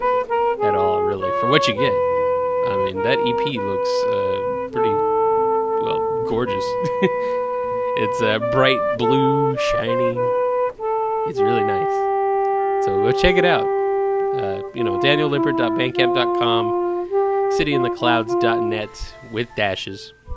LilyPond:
\new Staff \with { instrumentName = "saxophone" } { \time 4/4 \tempo 4 = 102 b'8 ais'8 gis'4 cis''4 b'4~ | b'4 ais'4 b'2 | a'2. b'4~ | b'2~ b'16 d''4 a'8.~ |
a'16 d''8 c''8 b'4 a'4 g'8.~ | g'1~ | g'4 f'4 e'4 f'4~ | f'4 g'4 f'8 e'8 f'4 | }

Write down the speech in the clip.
at all, really, for what you get. I mean, that EP looks uh, pretty, well, gorgeous. it's uh, bright blue, shiny. It's really nice. So go check it out uh, you know, daniellippert.bandcamp.com, cityintheclouds.net with dashes